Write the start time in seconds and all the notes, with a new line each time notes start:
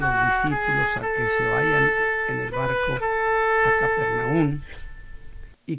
0.00 F#4
0.50 G#4
1.02 A4
2.52 B4
3.00 A4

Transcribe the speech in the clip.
los discípulos a que se vayan en el barco a Capernaum y